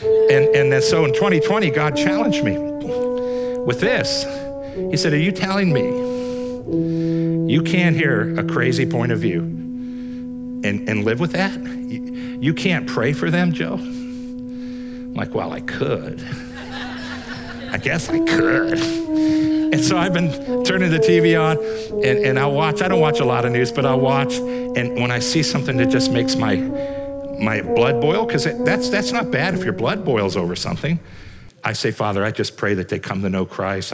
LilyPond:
\new Staff \with { instrumentName = "tuba" } { \time 4/4 \tempo 4 = 63 a2 d'4 b4 | cis'4 fis4 b4 e4~ | e2 b2~ | b1~ |
b2. e'4 | dis'4 cis'8 b8 a4 gis4 | ais4 b2 c'4 | cis'4 ais4 b4 fis4 | }